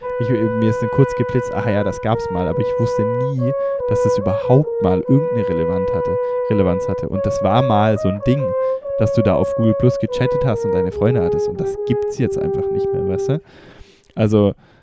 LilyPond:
\new Staff \with { instrumentName = "horn" } { \time 4/4 \tempo 4 = 143 b'1~ | b'4 ais'4 b'2 | cis''4 b'4 cis''8 b'8 ais'4 | b'1~ |
b'4 cis''2 dis''8 cis''8 | c''4 cis''2. | b'4 ais'4 gis'4. g'8 | gis'4 g'2. | }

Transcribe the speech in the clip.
Ich, mir ist dann kurz geblitzt, ach ja, das gab's mal, aber ich wusste nie, dass das überhaupt mal irgendeine Relevanz hatte, Relevanz hatte. Und das war mal so ein Ding, dass du da auf Google Plus gechattet hast und deine Freunde hattest. Und das gibt's jetzt einfach nicht mehr, weißt du? Also,